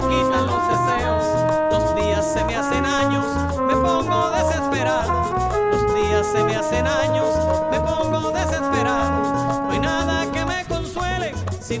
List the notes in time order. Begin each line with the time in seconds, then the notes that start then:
0.00 C4
0.49 F4
1.02 D#4
2.55 C#4
3.54 C4
4.06 F4
4.30 D#4
4.55 C#4
4.78 D#4
5.07 F4
5.31 F#4
5.52 G#4
6.54 D#4
8.56 C#4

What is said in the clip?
quitan los deseos. Los días se me hacen años, me pongo desesperado. Los días se me hacen años, me pongo desesperado. No hay nada que me consuele si